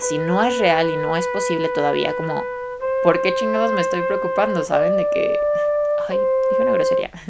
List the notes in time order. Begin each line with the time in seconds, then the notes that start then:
0.00 B4
2.80 C5
4.70 D5
6.10 C5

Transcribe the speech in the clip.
si no es real y no es posible todavía, como, ¿por qué chingados me estoy preocupando? ¿Saben? De que, ay, dije una grosería.